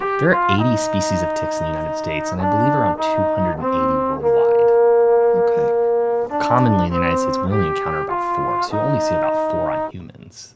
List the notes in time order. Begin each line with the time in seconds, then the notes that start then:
0.00 G4
0.31 F4
0.58 D#4
2.41 D4
2.97 D#4
3.60 C4
4.20 A#3
6.29 D4
6.89 C4
7.50 G4
8.09 F4
8.71 D#4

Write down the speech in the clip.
There are 80 species of ticks in the United States, and I believe around 280 worldwide. Okay. Commonly in the United States, we only encounter about four, so you'll only see about four on humans.